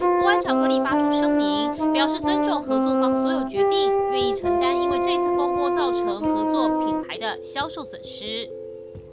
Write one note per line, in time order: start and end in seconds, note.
0.00 0.42 F4
0.45 0.88 C4
0.88 1.76 D4
1.76 2.19 D#4
2.19 2.63 D4
2.63 3.51 C4
3.51 4.38 G4
4.38 6.14 F4
6.16 7.03 D#4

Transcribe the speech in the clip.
福湾巧克力发出声明，表示尊重合作方所有决定，愿意承担因为这次风波造成合作品牌的销售损失。